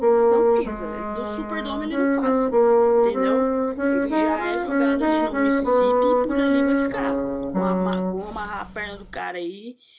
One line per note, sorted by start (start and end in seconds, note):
0.00 0.62 A#3
0.65 1.89 G#3
1.89 2.20 C#4
2.20 2.50 C4
2.50 3.12 A#3
3.12 3.75 C4
3.76 4.08 C#4
4.10 4.39 D#4
4.39 4.67 F4
4.67 4.98 C#4
4.99 5.31 D#4
5.32 5.63 C#4
5.64 6.26 B3
6.27 6.89 C#4
6.89 7.52 C#3
7.53 8.15 F#3